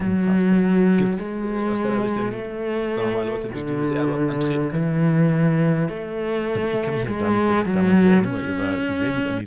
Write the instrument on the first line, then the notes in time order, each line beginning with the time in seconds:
cello
0.00 F#3
1.18 G#3
2.32 A3
3.54 D3
4.71 E3
5.88 A3
7.06 G#3
7.65 F#3
8.24 C#4